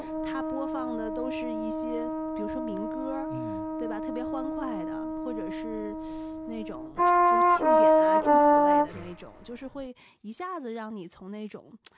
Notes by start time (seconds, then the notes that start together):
0.00 D#4
6.97 F4
7.61 D#4
8.24 D4